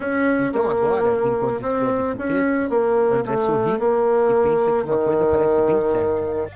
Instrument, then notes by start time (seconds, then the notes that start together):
bassoon
0.00 C#4
0.53 A#3
1.61 C4
2.18 C#4
2.69 A#3
3.25 A3
3.79 A#3
4.85 D#3